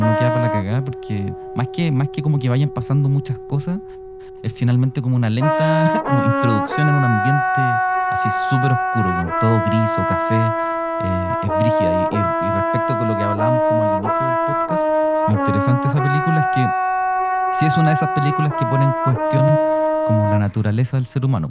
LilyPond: \new Staff \with { instrumentName = "trombone" } { \time 4/4 \tempo 4 = 94 dis'4 fis'2.~ | fis'1~ | fis'8 dis'4 cis'4 fis'4.~ | fis'2~ fis'8 e'4.~ |
e'2 dis'4 e'4~ | e'4 dis'4 e'4 dis'4 | cis'4 fis'2.~ | fis'4 e'4 dis'2 | }